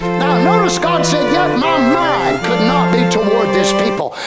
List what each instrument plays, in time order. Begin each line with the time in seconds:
0.00 cello F3, saxophone F4, violin A4 C5
0.80 cello E3, violin B4 D5
1.21 cello D3
1.59 cello C3, saxophone G4, violin C5 E5
1.97 violin D5 F5
2.20 violin E5
2.40 cello F3, saxophone A4, violin D5
2.81 violin C5
3.17 cello G3, saxophone G4, violin D5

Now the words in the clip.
Now, notice God said, Yet my mind could not be toward this people.